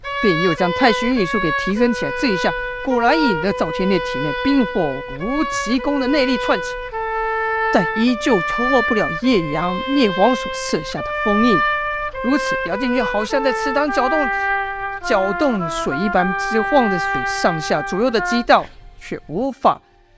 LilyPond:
\new Staff \with { instrumentName = "oboe" } { \time 4/4 \tempo 4 = 104 cis''4 b'4 cis''4 b'4~ | b'4 ais'4 b'2~ | b'4 cis''4 b'2 | a'2 d''2 |
c''2. d''4~ | d''4 c''4 b'4 a'4 | g'2 f'4 e'8 f'8 | g'2.~ g'8 f'8 | }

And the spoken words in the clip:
便又将太虚异术给提升起来。这一下。果然引得赵天烈体内冰火无极功的内力窜起，但依旧突破不了叶阳孽皇所设下的封印。如此，姚建军好像在池塘搅动搅动水一般，只晃着水上下左右的激荡，却无法